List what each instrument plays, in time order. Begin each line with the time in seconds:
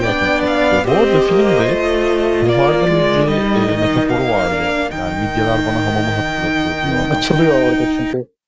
0.00 cello B3, viola D4, violin D5 G5
0.46 violin F5
0.83 cello C4, viola G4, violin C5 D#5
1.26 cello A#3
1.65 cello A3, viola F4
2.44 cello A#3, violin A#4 D5
2.88 cello G#3
3.27 cello G3, viola D#4, violin D#5
3.70 cello D#3
4.08 cello A#3, violin F5
4.50 viola D4
4.90 cello D#3, viola D#4, violin G5
7.35 cello D#4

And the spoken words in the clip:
daha konuşmak istiyor. Bu arada filmde buharda midye e, metaforu vardı. Yani midyeler bana hamamı hatırlatıyor diyor adam. Açılıyor orada çünkü.